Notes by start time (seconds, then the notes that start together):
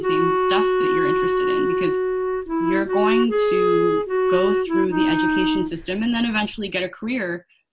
0.00 F#4
2.45 E4
2.85 F#4
3.27 G#4
4.06 F#4
4.65 E4
4.88 D#4